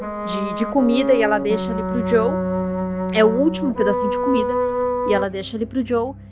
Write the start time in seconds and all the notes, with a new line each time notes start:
0.00 G#3
0.75 C#3
1.48 F#3
3.74 B3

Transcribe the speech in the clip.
de, de comida e ela deixa ali pro Joe. É o último pedacinho de comida. E ela deixa ali pro Joe.